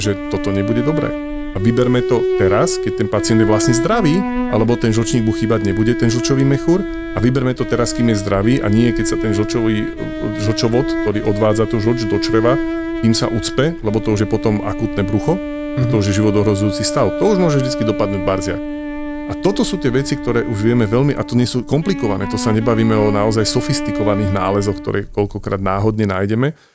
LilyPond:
\new Staff \with { instrumentName = "viola" } { \time 4/4 \tempo 4 = 77 d'2 fis'2 | e'4 b4 e'2~ | e'4.~ e'16 dis'4 e'4~ e'16~ | e'8. dis'4 e'8 dis'8 e'4~ e'16~ |
e'4.~ e'16 d'2~ d'16~ | d'1~ | d'1 | cis'8 b8 cis'4 d'2 | }